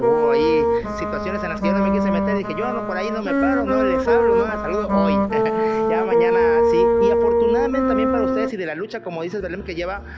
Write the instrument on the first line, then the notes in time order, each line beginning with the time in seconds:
bassoon
0.00 A#3
0.83 G#3
1.60 G3
2.41 G#3
3.24 C#4
3.65 C4
4.04 A#3
4.46 G#3
4.88 G3
5.29 A3
6.08 A#3
7.70 C4